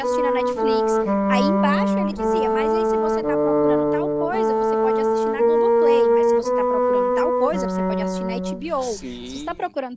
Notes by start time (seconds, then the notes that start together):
0.00 B3
0.55 A3
1.04 G3
2.17 A3
3.21 D3
4.31 A3
5.37 A#3
6.42 B3
7.51 F#3